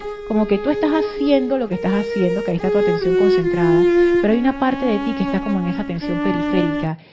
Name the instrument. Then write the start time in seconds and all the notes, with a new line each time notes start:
viola
0.00 G#4
1.71 A#4
2.58 G#4
3.01 F#4
3.42 F4
4.27 C#4
6.00 D4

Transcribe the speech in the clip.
Como que tú estás haciendo lo que estás haciendo, que ahí está tu atención concentrada, pero hay una parte de ti que está como en esa atención periférica